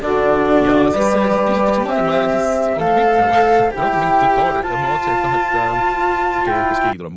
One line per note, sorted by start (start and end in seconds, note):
0.00 0.93 D3
0.00 0.94 D4
0.00 0.94 F#4
0.00 1.85 D5
0.93 1.85 G3
0.93 2.79 G4
0.93 1.87 B4
1.85 2.77 C4
1.85 6.93 C5
1.85 2.78 E5
2.78 3.70 A3
2.78 3.70 A4
2.78 3.71 F5
3.70 4.64 E4
3.70 4.62 G4
3.70 4.62 G5
4.62 6.93 F4
4.62 6.48 F4
4.62 6.46 A5
6.46 6.93 E4
6.46 6.92 G5